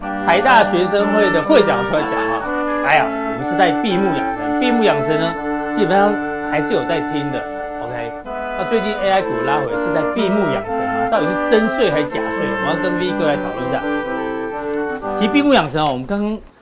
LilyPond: <<
  \new Staff \with { instrumentName = "flute" } { \time 4/4 \tempo 4 = 124 g'2 d''2 | cis''4 d''4 e''4 fis''4 | g''4 fis''4 e''4 fis''4~ | fis''1~ |
fis''4 e''4. d''8 c''4 | d''4 e''4 f''4 d''4 | e''8 d''8 c''2 b'4 | c''8 b'8. a'4.~ a'16 g'4 | }
  \new Staff \with { instrumentName = "oboe" } { \time 4/4 d'2 a'4 ais'4 | a'4 fis'8 gis'8 a'2~ | a'1~ | a'1~ |
a'4 b'2 a'4 | f'4 ais'4 a'4 g'4~ | g'4 a'2 g'4~ | g'2~ g'8 fis'8 d'4 | }
  \new Staff \with { instrumentName = "clarinet" } { \time 4/4 ais2 d'4 g'4 | e'4 d'4 cis'4 d'4 | e'4 d'4. cis'8 d'4~ | d'1~ |
d'4 b2 e'4 | d'4 g'4 c'4 d'4 | c'8 d'8 e'4 d'2 | c'8 d'8 e'4 d'8. c'16 b4 | }
  \new Staff \with { instrumentName = "bassoon" } { \time 4/4 g,4 g4 fis4 g4 | a4 b4 a4 d'4 | cis'4 d'4 a4 d4~ | d2. d'4~ |
d'4 gis2 a4 | ais4 g4 a4 b4 | c'8 b8 a8 g8 fis8 d8 g8 fis8 | e8 d8 c4 d4 g,4 | }
>>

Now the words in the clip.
台大学生会的会长出来讲话， 哎呀，我们是在闭目养生，闭目养生呢，基本上还是有在听的。OK，那最近 AI 股拉回是在闭目养神吗？到底是真睡还是假睡？我要跟 V 哥来讨论一下。是，其实闭目养神哦，我们刚刚